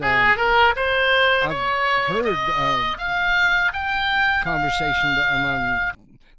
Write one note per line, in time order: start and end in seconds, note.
0.01 0.36 G#4
0.36 0.73 A#4
0.75 1.49 C5
1.49 2.23 C#5
2.23 2.97 D#5
2.98 3.72 F5
3.73 4.45 G5
4.45 5.93 F5